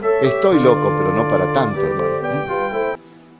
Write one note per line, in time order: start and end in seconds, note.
0.00 0.49 A3
0.00 0.24 A4
0.00 0.49 C#5
0.00 0.51 E5
0.24 0.49 G4
0.49 1.73 D3
0.49 1.73 F4
0.49 1.72 A4
0.49 2.23 D5
1.73 1.96 G3
1.73 2.48 G4
1.73 1.96 B4
1.96 2.21 A3
1.96 2.21 C5
2.21 2.45 B3
2.21 2.45 D5
2.21 2.95 G5
2.46 2.71 G3
2.46 2.71 F4
2.46 2.72 B4
2.71 2.95 A3
2.71 2.95 E4
2.71 2.95 C5